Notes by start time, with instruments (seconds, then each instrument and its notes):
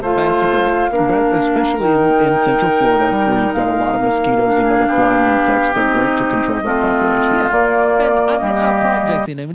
0.00 bassoon A3, clarinet F4, oboe C5, flute F5
0.90 bassoon A#3, clarinet D4, oboe A#4
1.78 bassoon D#3, clarinet D#4, flute G5
3.10 bassoon G3
3.53 bassoon G#3, flute F5
4.00 bassoon A#3
4.44 clarinet D4
4.63 oboe G#4
4.87 bassoon B3, oboe G4
5.72 bassoon C4, clarinet D#4, flute D#5
6.64 bassoon A3, clarinet C4, oboe F4
7.49 clarinet A#3, bassoon A#3, flute D5
8.37 bassoon G3, oboe G4, flute D#5